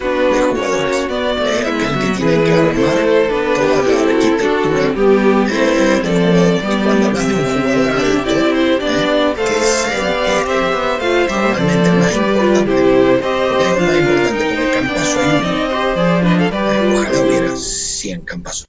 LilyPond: <<
  \new Staff \with { instrumentName = "violin" } { \time 4/4 \tempo 4 = 109 b'4 cis''4 d''4 e''4 | b'4 c''4 b'4 a'4~ | a'4 g'4 c''4 d''4~ | d''4 e''2 d''8 c''8 |
d''4 f''2 e''4 | f''8 e''8 d''2 c''4 | dis''4 f''4 g''4. f''8 | dis''4 d''8 dis''16 f''16 d''4 c''4 | }
  \new Staff \with { instrumentName = "violin" } { \time 4/4 fis'2. e'8 fis'8 | gis'4 a'4. g'4 fis'16 e'16 | fis'4 g'4 e'4 a'4 | g'1~ |
g'4 c''4 d''4 c''4~ | c''2 b'4 g'4 | c''4. ais'4 c''8 d''4~ | d''8 c''4 b'16 a'16 b'4 g'4 | }
  \new Staff \with { instrumentName = "viola" } { \time 4/4 d'4 cis'4 b2 | e'2 d'4 e'4 | d'8 c'8 b4 c'2 | b4 c'4. d'8 e'4 |
d'4 a'4 g'2 | f'8 g'8 a'4 g'8 f'8 e'4 | g'4 f'4 dis'4 d'4 | dis'8 g'8 gis'8 d'8 g'8 f'8 e'4 | }
  \new Staff \with { instrumentName = "cello" } { \time 4/4 b4 ais4 b8 a8 gis8 fis8 | e4 a4 b4 c'4 | d'8 d8 g4 a8 g8 f4 | g4 c2 c'4 |
b4 a4 b4 c'8 b8 | a8 g8 f4 g4 c4 | c'4 d'4 dis'4 b4 | c'4 f4 g4 c4 | }
>>